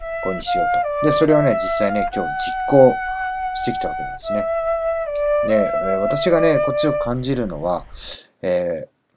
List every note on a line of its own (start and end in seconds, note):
0.00 0.42 E5
0.45 0.83 F5
0.83 1.25 D5
1.27 1.88 E5
1.88 2.09 F5
2.10 4.19 F#5
4.22 5.06 E5
5.06 5.48 D5
5.48 6.28 E5
6.28 7.12 D5